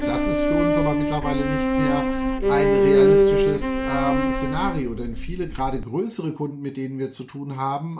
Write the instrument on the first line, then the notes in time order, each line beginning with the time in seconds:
viola
0.00 D4
1.23 C4
2.41 G3
3.60 C4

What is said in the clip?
Das ist für uns aber mittlerweile nicht mehr ein realistisches ähm, Szenario, denn viele gerade größere Kunden, mit denen wir zu tun haben,